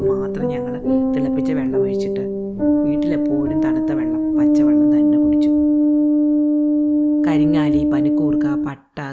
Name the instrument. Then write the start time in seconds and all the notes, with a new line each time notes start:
tuba
0.00 G3
0.39 B3
0.85 C4
1.71 G3
2.58 D4
3.45 D#4
4.32 D4